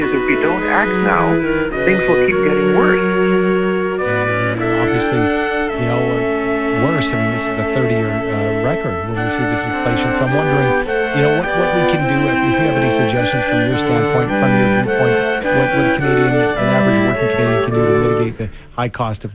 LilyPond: <<
  \new Staff \with { instrumentName = "trumpet" } { \time 4/4 \tempo 4 = 105 b'2. dis''4 | cis''2. d''4 | e''8 fis''16 g''16 fis''4 e''2~ | e''1 |
fis''2 g''4 fis''4 | g''1 | fis''4 g''4 fis''4 g''4 | fis''4 e''2 d''4 | }
  \new Staff \with { instrumentName = "clarinet" } { \time 4/4 fis'4 gis'4. ais'8 b'4 | ais'2. b'4 | a'1~ | a'1~ |
a'2 g'4 c''4 | d''4 c''2 b'4 | a'4 b'4 c''4 b'4 | a'8 d''4. cis''4 a'4 | }
  \new Staff \with { instrumentName = "viola" } { \time 4/4 dis'2 e'4 fis'4~ | fis'1 | e'4 d'4 cis'2~ | cis'1 |
d'2. a'4 | g'8 f'8 e'2 d'4~ | d'2 a'4 d'8 e'8 | fis'8 a'8 b'8 e'8 a'8 g'8 fis'4 | }
  \new Staff \with { instrumentName = "cello" } { \time 4/4 b8 a8 gis8 fis8 e8 dis8 cis8 b,8 | fis2. b8 cis'8 | d'2 a2~ | a1 |
d'4 c'4 b4 a4 | b4 c'4 a4 d'4 | d4 g4 a4 b8 cis'8 | d'4 g4 a4 d4 | }
>>